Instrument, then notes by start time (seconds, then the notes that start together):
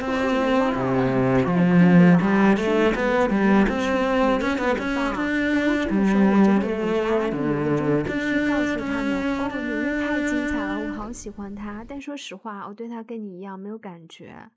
cello
0.00 C4
0.75 C3
1.46 F3
2.21 G3
2.57 A3
2.95 B3
3.30 G3
3.68 C4
4.41 C#4
4.58 B3
4.78 C#4
5.15 D4
5.89 G3
6.61 A3
7.32 D3
8.07 D4
8.78 C#4
9.50 D4